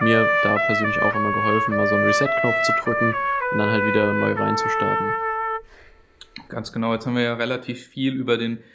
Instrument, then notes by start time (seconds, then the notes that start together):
trumpet
0.00 D5
0.56 E5
0.84 D5
1.12 C#5
1.70 D5
2.25 E5
2.85 D5
3.12 C#5
3.40 B4
4.36 A4